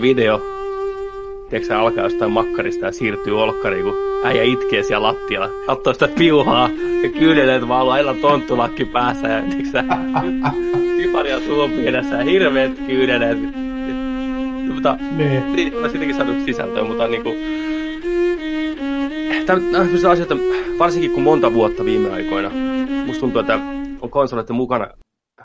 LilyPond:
\new Staff \with { instrumentName = "viola" } { \time 4/4 \tempo 4 = 80 g'2 f'2 | g'1 | d'8 dis'8 f'8 d'8 dis'2 | cis'4 c'4 f'4 dis'4 |
cis'8 c'8 cis'4 c'2 | cis'4 ais16 cis'8. ais4 dis'4 | f'8 dis'8 cis'8 dis'8 f'4 fis'8 f'8~ | f'4 fis'8 dis'8 c'8 cis'16 dis'16 cis'4 | }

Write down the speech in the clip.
video, tiedätkö, alkaa jostain makkarista ja siirtyy olkkariin, kun äijä itkee siellä lattialla, katsoo sitä piuhaa ja kyyneleet vaan aina tonttulakki päässä ja tiedätkö, yparia suun pienessä ja hirveät kyyneleet. Mutta, niin. niin olisi sittenkin saanut sisältöä, mutta niin kuin, tämä on asioita, varsinkin kun monta vuotta viime aikoina, musta tuntuu, että on konsoleiden mukana,